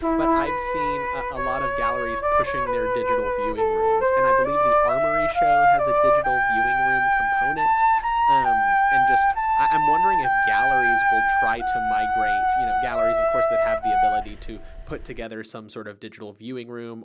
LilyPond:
\new Staff \with { instrumentName = "flute" } { \time 4/4 \tempo 4 = 135 e'4 b'2 cis''4~ | cis''4 d''8 cis''8 b'2 | a'4 c''4 d''4 e''4 | f''4 d''4 g''2~ |
g''4 a''4 ais''4 g''4~ | g''4 a''2 g''4~ | g''2 fis''2~ | fis''4 e''2 fis''4 | }